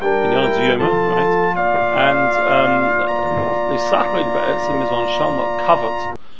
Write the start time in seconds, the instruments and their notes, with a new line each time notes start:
0.00 tuba G3, trombone D4, horn A#4, trumpet G5
0.41 trombone E4
0.76 tuba F3, trombone F4, horn A4, trumpet A5
1.54 tuba A#3, horn D5, trumpet F5
3.06 trumpet A#5